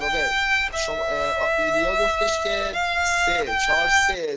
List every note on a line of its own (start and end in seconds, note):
0.00 0.69 G5
0.72 2.72 E5
2.72 3.41 F5
3.46 4.15 G5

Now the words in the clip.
واقع شما ایلیا گفتش که سه چهار سه